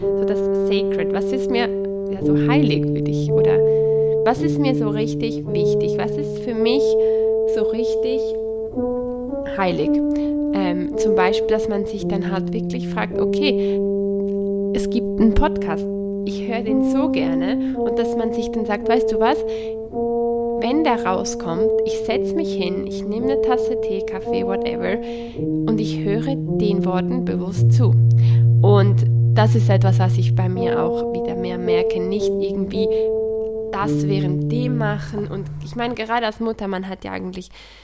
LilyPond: \new Staff \with { instrumentName = "tuba" } { \time 4/4 \tempo 4 = 55 g2 d4 a4 | d4 gis4 a2 | b8 cis'8 d'4 a4 f4 | g2.~ g16 c'8.~ |
c'16 ais4 a4 ais4. a16~ | a16 g4 a4 ais4 dis8.~ | dis16 f4 ais,2~ ais,8. | ais4 a8 g8 a4 d4 | }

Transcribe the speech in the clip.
so das Sacred. Was ist mir ja so heilig würde ich oder was ist mir so richtig wichtig? Was ist für mich so richtig heilig. Ähm, zum Beispiel, dass man sich dann halt wirklich fragt, okay, es gibt einen Podcast, ich höre den so gerne. Und dass man sich dann sagt, weißt du was, wenn der rauskommt, ich setze mich hin, ich nehme eine Tasse Tee, Kaffee, whatever und ich höre den Worten bewusst zu. Und das ist etwas, was ich bei mir auch wieder mehr merke, nicht irgendwie das während dem machen. Und ich meine, gerade als Mutter, man hat ja eigentlich